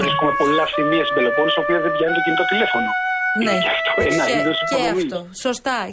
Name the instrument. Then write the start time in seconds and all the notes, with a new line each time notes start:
trumpet
0.00 C#5
0.72 D5
2.06 F#5
3.44 E5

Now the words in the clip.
Βρίσκουμε πολλά σημεία στην Πελοπόννησο, στα οποία δεν πιάνει το κινητό τηλέφωνο. Ναι, Είναι και αυτό ένα και, είδος και υποδομής. αυτό. Σωστά.